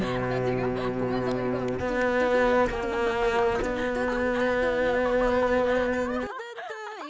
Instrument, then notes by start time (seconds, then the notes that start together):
cello
0.00 B2
1.79 B3
2.69 A#3
3.61 B3